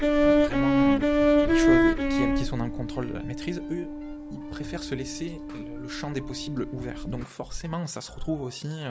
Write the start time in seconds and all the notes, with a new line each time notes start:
0.00 D4
0.51 C#4
1.00 D4
1.47 E4
1.97 C#4
2.45 D4